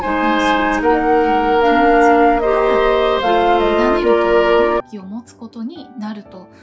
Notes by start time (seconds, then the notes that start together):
0.00 G#3 D#4 C5 G#5
0.81 A#3 A#4 F#5
1.61 D4 F5
2.39 G4 C5 D#5
3.21 A3 F4 F5
3.59 D#5
4.02 A#3 A#4 D5